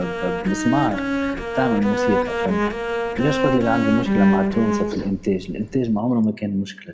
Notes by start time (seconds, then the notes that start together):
0.00 A#3
0.47 D#4
0.92 C#4
1.38 A#3
1.82 B3
2.26 A#3
2.49 G#3
2.71 A#3
3.18 C4
3.61 C#4
4.05 G3
4.53 G#3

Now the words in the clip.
بمسمار تعمل موسيقى فهمت ليش قلت لك عندي مشكله مع التوانسه في الانتاج الانتاج ما عمره ما كان مشكله